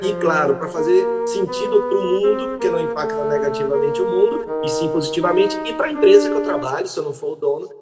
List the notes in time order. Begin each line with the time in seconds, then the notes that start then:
0.00 F3
0.74 A#3
1.46 B3
2.22 C4
2.59 A#3
2.96 A3
3.71 A#3
4.45 D#3
5.19 D#4
5.93 D4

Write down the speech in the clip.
E, claro, para fazer sentido para o mundo, que não impacta negativamente o mundo, e sim positivamente, e para a empresa que eu trabalho, se eu não for o dono,